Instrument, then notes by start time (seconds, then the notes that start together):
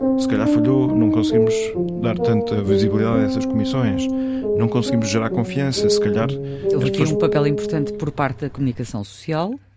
tuba
0.00 C4
0.42 D4
0.86 D#4
1.29 A3
1.74 F3
2.18 A#3
2.66 G3
3.11 C4
4.42 G#3
4.85 C#4
5.29 F#3
5.76 G#3
6.20 C#3
6.62 G3
7.09 G#3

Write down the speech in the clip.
Se calhar falhou, não conseguimos dar tanta visibilidade a essas comissões, não conseguimos gerar confiança, se calhar. Houve aqui pessoas... um papel importante por parte da comunicação social